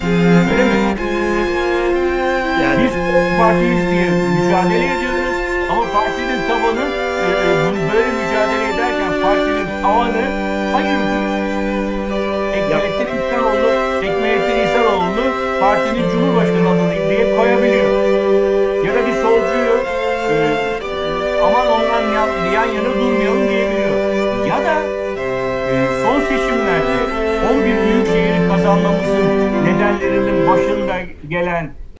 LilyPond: <<
  \new Staff \with { instrumentName = "violin" } { \time 4/4 \tempo 4 = 62 f''4 gis''4 g''4 gis''8. a''16~ | a''2 g''4 f''4 | a''4. g''2~ g''8~ | g''8 d''4 e''4 f''4 e''8~ |
e''8 d''2. e''8~ | e''8 f''4 d''4 e''4 d''8~ | d''2 e''2~ | e''4 d''2 c''4 | }
  \new Staff \with { instrumentName = "violin" } { \time 4/4 gis'8 ais'8 c''2.~ | c''2. d''4 | e''4 d''4 b'2~ | b'4. c''4 d''4 c''8~ |
c''4. b'2 c''8~ | c''4. d''4. c''4~ | c''8 b'4. c''4 g'4 | a'2 g'8 f'8 e'4 | }
  \new Staff \with { instrumentName = "viola" } { \time 4/4 c'4 f'4. e'8 f'4~ | f'2 g'2~ | g'4 fis'4 d'2~ | d'8 g'2.~ g'8~ |
g'8 a'4 g'2~ g'8~ | g'8 a'4 g'2~ g'8~ | g'2. c'4~ | c'2 b4 g4 | }
  \new Staff \with { instrumentName = "cello" } { \time 4/4 f8 g8 gis8 ais8 c'4 f4~ | f4 f'4 e'4 b4 | c'4 d'4 g2~ | g4. c'4 b4 c'8~ |
c'8 f4 g2 c'8 | b8 a4 b4 c'4 g8~ | g2 c4 c'8 b8 | a8 g8 f4 g4 c4 | }
>>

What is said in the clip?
Öyle mi? Yani... Biz sol bir partiyiz diye mücadele ediyoruz ama partinin tabanı e, böyle mücadele ederken partinin tavanı hayır diyor. Ekmelettin ya... İhsanoğlu, Ekmelettin İhsanoğlu'nu partinin Cumhurbaşkanı adını diye koyabiliyor. Ya da bir solcuyu e, aman ondan yan, yan yana durmayalım diyebiliyor. Ya da e, son seçimlerde 11 büyük şehri kazanmamızın nedenlerinin başında gelen